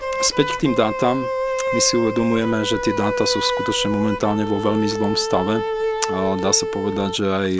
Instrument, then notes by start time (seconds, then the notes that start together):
violin
0.00 C5
0.31 B4
0.64 C5
2.41 B4
4.22 A4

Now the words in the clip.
späť k tým dátam, my si uvedomujeme, že tie dáta sú skutočne momentálne vo veľmi zlom stave. Dá sa povedať, že aj...